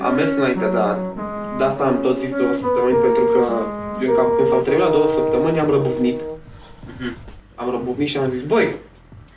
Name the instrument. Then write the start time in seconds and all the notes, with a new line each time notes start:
bassoon
0.00 C#4
0.55 F#3
1.16 G#3
1.73 C#3
2.29 C#4
2.61 B3
2.89 A#3
3.47 G#3
4.06 A#3
4.65 D#3